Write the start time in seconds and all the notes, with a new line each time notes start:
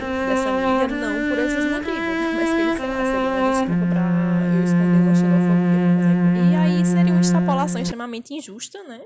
0.00 C4
0.89 D4
1.83 E4
2.77 C4
3.67 F3